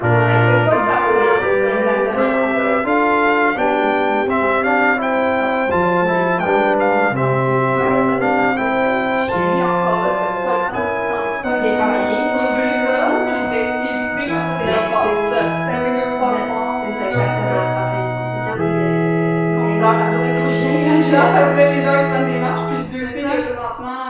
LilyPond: <<
  \new Staff \with { instrumentName = "trumpet" } { \time 4/4 \tempo 4 = 84 ais'4 d''2 e''4 | f''4 g''4 e''8 f''8 g''4 | a''4 g''8 f''8 e''4. f''8 | g''4 a''2 gis''4 |
fis''1 | gis''2 fis''2~ | fis''2 e''2~ | e''1 | }
  \new Staff \with { instrumentName = "horn" } { \time 4/4 f'4 ais'4 b'4 c''8 b'8 | a'4 g'2 c''4~ | c''4 b'4 g'2 | c''2 d''8 c''8 ais'4 |
b'1~ | b'1~ | b'1~ | b'1 | }
  \new Staff \with { instrumentName = "trombone" } { \time 4/4 d'4 f'4 g'2 | f'4 d'4 c'8 d'8 e'4 | f'8 e'8 d'4 c'4. d'8 | e'4 f'2 e'4 |
dis'1 | e'1 | dis'2 gis'2~ | gis'1 | }
  \new Staff \with { instrumentName = "tuba" } { \time 4/4 ais,4 ais8 a8 g4 c'4 | d'4 b4 c'2 | f4 g4 c4 c'4~ | c'4 f4 fis4 cis'4 |
b1 | e8 fis8 gis8 e8 b2 | b,2 e2~ | e1 | }
>>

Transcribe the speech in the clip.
c'est pas plus sa place, Exactement, c'est ça. Fait que, euh, comme tu dis, les gens avant, hein, ils passaient, tu sais, dès 8 heures au bureau, mettons, pis ils Ouais. voyaient pas nécessairement le problème du chien. Puis encore là, t'as pas le temps tant que ça. J'ai travaillé plus. ça, puis d'être irrité par ça, des Ben, c'est ça. T'as vu deux fois le Ben, soir. C'est ça, exactement. C'est pas monde. Mais quand t'es, euh, t'es 15 Constant. heures par jour avec ton chien, genre, t'avais les gens qui prennent des marches, puis Dieu sait ça. que présentement.